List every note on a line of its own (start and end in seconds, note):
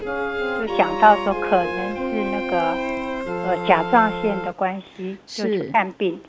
0.00 0.34 C#4
0.00 0.66 C#4
0.00 0.65 G#4
0.00 0.66 F5
0.36 0.64 C4
0.64 1.30 G3
0.64 2.58 F4
0.64 1.31 C#5
0.64 1.30 A#5
1.30 1.60 G#3
1.30 4.52 C5
1.30 1.94 G#5
1.60 1.93 A#3
1.94 3.24 C4
1.94 3.23 G5
2.59 3.24 E4
3.24 4.52 F3
3.24 4.52 A4
3.24 4.52 F5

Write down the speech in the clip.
就想到说可能是那个呃甲状腺的关系，就去看病。